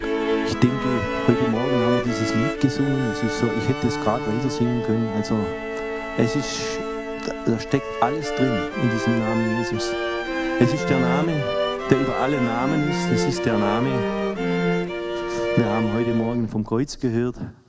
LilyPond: <<
  \new Staff \with { instrumentName = "violin" } { \time 4/4 \tempo 4 = 117 a'4 e''2 d''4 | e''4 fis''2.~ | fis''4 e''2.~ | e''1 |
f''4 g''4 a''4 g''4~ | g''4 f''4 d''4 e''4 | f''2 d''4 dis''4 | f''4 d''2. | }
  \new Staff \with { instrumentName = "violin" } { \time 4/4 e'4. b'4 a'8 b'4 | a'1~ | a'1~ | a'2. cis''4 |
d''4 c''2 d''4 | c''2 d''4 c''4~ | c''4 ais'8 a'8 ais'2 | a'4 ais'2. | }
  \new Staff \with { instrumentName = "viola" } { \time 4/4 cis'4 b4 cis'4 fis'4 | e'4 d'2.~ | d'4 cis'2.~ | cis'2. a'4~ |
a'4 g'4 f'2 | e'4 a'4 g'2 | c'4 f'2 g'4 | c'8 f'2.~ f'8 | }
  \new Staff \with { instrumentName = "cello" } { \time 4/4 a4 gis4 a4 b4 | cis'4 d'2 d4~ | d4 a2.~ | a1 |
d'4 e'4 f'4 ais4 | c'4 f4 b4 c'8 ais8 | a8 g8 f4 ais8 a8 g4 | f4 ais2. | }
>>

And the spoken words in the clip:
Ich denke, heute Morgen haben wir dieses Lied gesungen. Es ist so, ich hätte es gerade weiter singen können. Also es ist, da steckt alles drin in diesem Namen Jesus. Es ist der Name, der über alle Namen ist. Es ist der Name, wir haben heute Morgen vom Kreuz gehört,